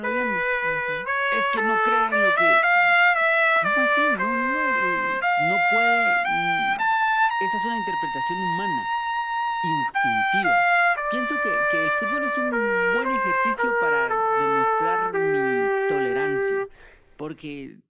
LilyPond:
\new Staff \with { instrumentName = "trumpet" } { \time 4/4 \tempo 4 = 115 b'2 cis''4 a'4 | d''8 e''8 f''4 e''4 d''4 | c''2 f''2 | g''4 a''4 ais''2~ |
ais''2. g''4 | f''4 d''2. | ais'4 c''4 ais'4 a'4~ | a'4 g'2. | }